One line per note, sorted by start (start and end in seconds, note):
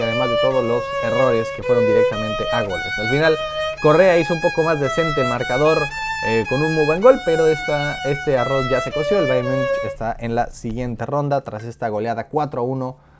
0.00 0.52 D5
0.52 1.60 C#5
1.62 2.12 B4
2.12 2.66 D#5
2.69 3.22 F#5
3.22 3.76 D#5
3.77 4.83 G#5
4.83 5.37 E5
5.39 5.64 F#5
5.64 5.90 G#5
5.90 6.44 A5
6.44 6.98 G#5
7.01 8.36 F#5
8.36 8.90 E5
8.91 9.42 D5
9.42 9.96 C#5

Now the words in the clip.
además de todos los errores que fueron directamente a goles. Al final, Correa hizo un poco más decente el marcador eh, con un muy buen gol, pero esta, este arroz ya se coció. El Bayern Múnich está en la siguiente ronda tras esta goleada 4-1